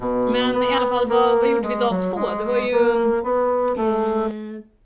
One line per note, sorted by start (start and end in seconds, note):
0.00 0.53 B2
0.53 1.07 B3
1.08 1.62 A#3
1.62 1.89 G#3
1.89 2.14 F#3
2.14 2.68 G#3
2.71 3.23 A#3
3.23 3.75 B3
3.75 4.29 A3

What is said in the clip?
Men i alla fall, vad, vad gjorde vi dag två? Det var ju... Eh,